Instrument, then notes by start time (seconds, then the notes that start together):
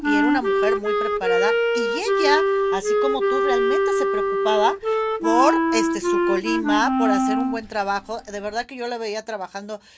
clarinet
0.00 D4
0.41 G4
0.81 G#4
1.21 A#4
2.04 G4
2.81 G#4
3.18 G4
4.81 A4
5.19 E4
6.00 F4
6.42 E4
6.62 D4
6.80 C4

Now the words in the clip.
Y era una mujer muy preparada. Y ella, así como tú, realmente se preocupaba por este su Colima, por hacer un buen trabajo. De verdad que yo la veía trabajando